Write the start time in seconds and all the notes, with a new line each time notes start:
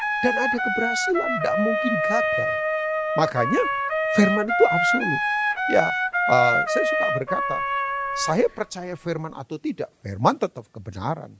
0.00 G#5
0.57 F#5
1.14 E5
1.39 D#5
3.34 C#5
3.89 D#5
4.48 F5
4.99 G#5
5.56 F#5
6.12 F5
6.66 D#5
7.27 C#5